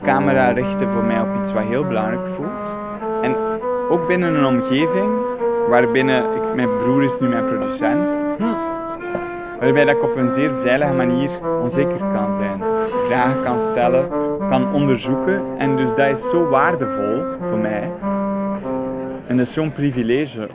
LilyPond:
\new Staff \with { instrumentName = "bassoon" } { \time 4/4 \tempo 4 = 100 g,4 g2 fis4 | gis4 a4 b4 c'4 | b4 ais4 a4 b4 | c'4 d'4 e'4 f'4 |
ais4 c'4 f4 e8 f8 | g4 a8 b8 c'8 a8 f8 d8 | g4 c4 a4 b4 | c'4 f4 g4 c4 | }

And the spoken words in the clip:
camera richten voor mij op iets wat heel belangrijk voelt. En ook binnen een omgeving waarbinnen, ik, mijn broer is nu mijn producent, Hm. waarbij dat ik op een zeer veilige manier onzeker kan zijn. Vragen kan stellen, kan onderzoeken. En dus dat is zo waardevol voor mij. En dat is zo'n privilege